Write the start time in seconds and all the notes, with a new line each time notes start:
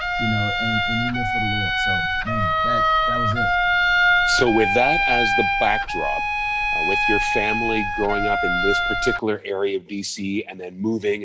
0.00 F5
1.14 F#5
2.25 D#5
3.34 F5
4.45 G5
5.87 G#5
8.08 F5